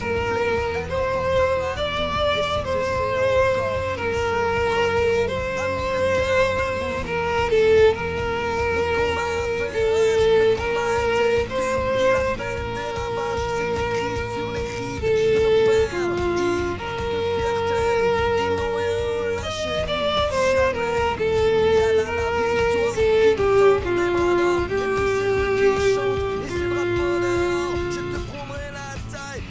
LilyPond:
\new Staff \with { instrumentName = "violin" } { \time 4/4 \tempo 4 = 68 ais'4 c''4 d''4 c''4~ | c''8 ais'4. c''2 | ais'8 a'8 ais'2 a'4 | ais'4 c''4 ais'2~ |
ais'4 a'4 f'4 ais'4~ | ais'2 dis''8 d''8 c''8 ais'8 | a'4 ais'4 a'8 g'8 f'4 | g'2 f'2 | }